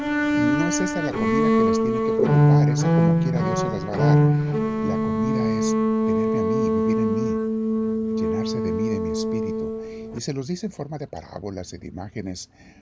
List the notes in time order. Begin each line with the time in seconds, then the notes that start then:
0.00 D4
1.14 A3
2.26 D3
2.81 E3
3.39 F#3
3.96 D3
4.52 A3